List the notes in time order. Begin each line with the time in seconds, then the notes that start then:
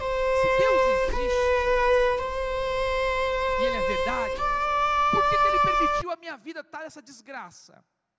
0.00 C5
1.12 B4
2.19 C5
4.37 D5